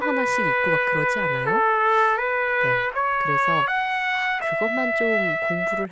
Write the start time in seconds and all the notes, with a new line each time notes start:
0.00 B4
1.46 A4
2.17 B4
2.94 C#5
3.67 F#5
4.40 E5